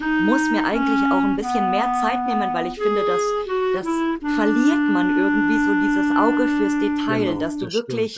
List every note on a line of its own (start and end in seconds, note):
0.00 0.69 D#4
0.70 1.40 C#4
1.40 2.77 B3
2.77 3.45 G#4
3.45 3.80 F#4
3.82 4.17 E4
4.21 7.67 D4